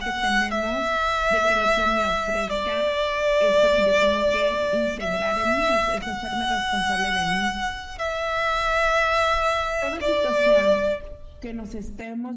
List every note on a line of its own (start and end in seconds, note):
0.00 0.50 F#5
0.50 2.50 E5
2.50 5.00 D5
5.00 6.00 E5
6.01 7.98 F#5
7.98 9.98 E5
10.00 11.00 D5